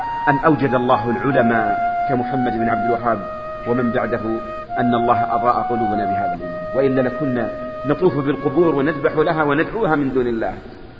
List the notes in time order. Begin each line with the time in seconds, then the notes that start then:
0.00 A#5
0.45 G#5
1.30 F5
2.14 F#5
2.57 F5
2.97 D#5
4.67 F5
5.54 F#5
5.94 F5
6.38 D#5
8.05 C#5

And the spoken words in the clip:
أن أوجد الله العلماء كمحمد بن عبد الوهاب ومن بعده أن الله أضاء قلوبنا بهذا الإيمان. وإلا لكنا نطوف بالقبور ونذبح لها وندعوها من دون الله.